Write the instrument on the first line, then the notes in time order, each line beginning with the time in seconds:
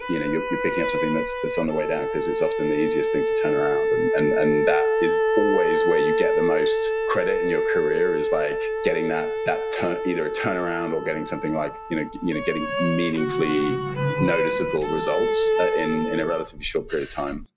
violin
0.00 B4
1.68 A4
12.31 C#5
13.16 F#4
13.95 B4
14.82 A4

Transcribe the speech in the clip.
you know you're, you're picking up something that's that's on the way down because it's often the easiest thing to turn around and and and that is always where you get the most credit in your career is like getting that that turn either a turnaround or getting something like you know you know getting meaningfully noticeable results uh, in in a relatively short period of time.